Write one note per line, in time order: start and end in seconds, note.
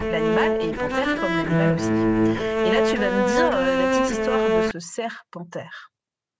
0.00 0.72 A3
0.76 0.90 B3
0.90 1.04 C4
1.04 1.17 D4
1.17 1.46 E4
1.48 1.77 E3
1.77 2.36 A2
2.38 2.96 A3
2.96 3.52 B3
3.52 4.11 C4
4.11 4.70 A3